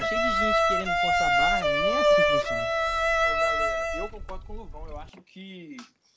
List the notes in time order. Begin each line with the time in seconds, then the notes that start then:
0.00 E5
0.85 F5
1.61 D5
2.45 E5